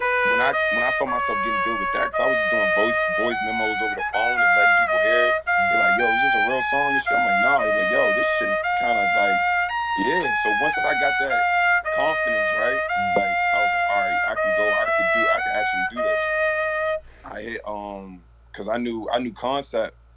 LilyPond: \new Staff \with { instrumentName = "trumpet" } { \time 4/4 \tempo 4 = 113 b'4 dis''4 cis''2 | dis''2~ dis''16 fis''4~ fis''16 gis''16 fis''16~ | fis''16 f''4 dis''4 f''4 g''8.~ | g''16 gis''4 f''4 dis''4.~ dis''16~ |
dis''16 f''2 ais''4 gis''8.~ | gis''16 fis''4 f''4 dis''4.~ dis''16~ | dis''16 f''2~ f''8. dis''4 | e''4 fis''4 dis''2 | }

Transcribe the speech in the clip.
When I when I felt myself getting good with that, because I was just doing voice voice memos over the phone and letting people hear it. Mm. They're like, "Yo, is this a real song?" and shit. I'm like, "No." They're like, "Yo, this shit kind of like, yeah." So once I got that confidence, right? Mm. Like I was like, all right, I can go, I could do, I can actually do this. I hit um, cause I knew I knew concept